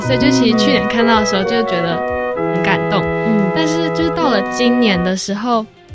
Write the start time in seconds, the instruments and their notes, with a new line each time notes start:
0.00 tuba B2, trombone D#4, horn F#4, trumpet B4
0.48 tuba B3, trombone F#4, horn B4, trumpet D#5
0.95 tuba A#3, trombone G#4, trumpet E5
1.18 tuba G#3
1.39 tuba A#3, trombone F#4, horn C#5, trumpet F#5
1.65 trumpet E5
1.87 tuba B3, horn B4, trumpet D#5
2.35 tuba E3, trombone G#4, trumpet E5
4.19 tuba B3, trombone F#4, trumpet D#5